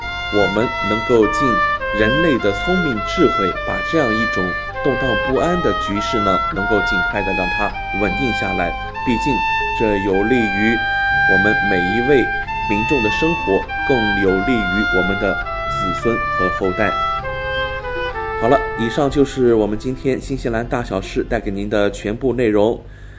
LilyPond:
\new Staff \with { instrumentName = "oboe" } { \time 4/4 \tempo 4 = 101 f''4 e''4 d''4 c''4 | f''4 e''4 d''2 | c''4 dis''4 e''4 f''4 | gis''4 g''2 a''4~ |
a''4 g''2.~ | g''4 a''2 g''4 | f''2 e''4 d''4 | e''4 c''4 b'8 a'4. | }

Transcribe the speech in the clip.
我们能够尽人类的聪明智慧，把这样一种动荡不安的局势呢，能够尽快的让它稳定下来。毕竟，这有利于我们每一位民众的生活，更有利于我们的子孙和后代。好了，以上就是我们今天新西兰大小事带给您的全部内容。